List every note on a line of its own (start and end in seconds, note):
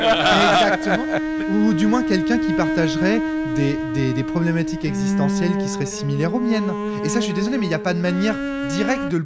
0.00 4.82 D#4
4.86 5.90 G3
5.90 8.05 G#3
8.05 9.11 C#4